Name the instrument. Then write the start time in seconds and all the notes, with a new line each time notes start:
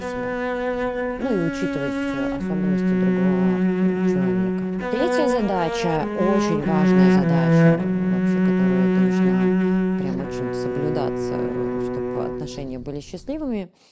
cello
0.00 B3
1.21 C#4
2.39 F#3
4.81 B3
5.39 A#3
5.99 G#3
6.64 F#3
7.22 E3
7.78 F#3
10.23 B2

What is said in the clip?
себя ну и учитывать э, особенности другого человека. Третья задача, очень важная задача вообще, которая должна прям очень соблюдаться, чтобы отношения были счастливыми,